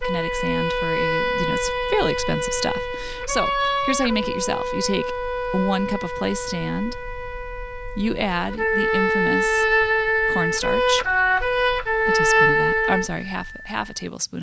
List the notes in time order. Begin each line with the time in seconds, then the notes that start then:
0.01 B4
3.27 C#5
4.08 B4
8.57 A4
10.62 B4
11.04 F#4
11.40 B4
11.85 A4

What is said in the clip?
kinetic sand for a, you know, it's fairly expensive stuff. So here's how you make it yourself. You take one cup of play sand, you add the infamous cornstarch, a teaspoon of that. I'm sorry, half half a tablespoon